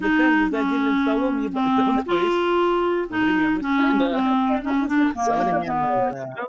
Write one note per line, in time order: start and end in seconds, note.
0.00 0.50 D#4
0.50 1.52 C#4
1.52 2.03 C4
2.05 3.08 F4
3.09 3.60 D#4
3.60 4.10 C#4
4.10 4.61 C4
4.62 4.87 C#4
4.87 5.12 D4
5.14 5.65 A#3
5.65 6.13 B3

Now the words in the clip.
за каждый за отдельным столом. Еба... Open space. Современность. Да. Современность, да.